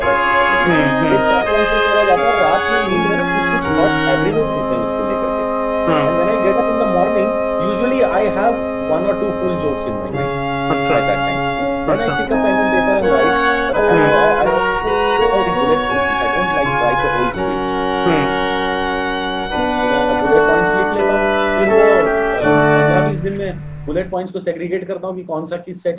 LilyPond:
<<
  \new Staff \with { instrumentName = "violin" } { \time 4/4 \tempo 4 = 83 cis''4 dis''2 f''8 fis''8 | gis''4 fis''4 dis''2~ | dis''1~ | dis''2 f''2~ |
f''8 fis''8 gis''4 fis''4 gis''4 | ais''2 gis''2 | fis''1~ | fis''4 e''2 d''4 | }
  \new Staff \with { instrumentName = "oboe" } { \time 4/4 gis'4. ais'8 c''4 cis''4~ | cis''8 gis'8 ais'4 gis'2~ | gis'1~ | gis'1~ |
gis'2 cis''4 b'4 | ais'8 b'8 cis''2~ cis''8 b'8 | ais'2. b'4 | fis'4 b'4 a'8 g'8 fis'4 | }
  \new Staff \with { instrumentName = "trombone" } { \time 4/4 f'4 dis'4 gis'2 | cis'2 c'2~ | c'1~ | c'2 cis'2~ |
cis'4 dis'4 cis'4 dis'8 f'8 | fis'2. f'4 | cis'2. d'4~ | d'2 cis'4 a4 | }
  \new Staff \with { instrumentName = "tuba" } { \time 4/4 cis'4 c'4 gis4 cis'4 | f4 dis4 gis2~ | gis1~ | gis2 cis2 |
cis'4 c'4 ais4 gis4 | fis8 gis8 ais8 b8 cis'4 cis4 | fis2. b4 | a4 g4 a4 d4 | }
>>